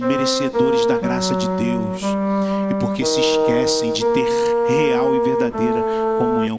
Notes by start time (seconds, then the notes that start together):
0.00 C4
0.53 A#3
1.00 F#3
2.00 G3
2.99 D#3
3.99 A#3
5.52 A3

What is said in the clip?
merecedores da graça de Deus e porque se esquecem de ter real e verdadeira comunhão